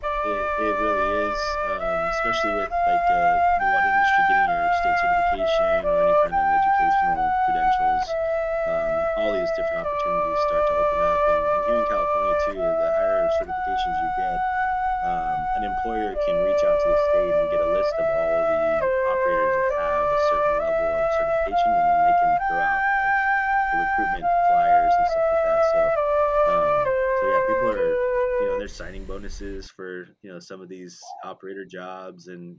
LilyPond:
\new Staff \with { instrumentName = "flute" } { \time 4/4 \tempo 4 = 67 d''2 e''4 f''4 | g''4 f''4 e''8 d''8 g''4 | fis''4 e''2 d''4~ | d''2 e''4 fis''4~ |
fis''2 d''2 | e''4 c''4 d''4 e''4 | f''4 g''2 f''4 | e''4 d''4 c''4 b'4 | }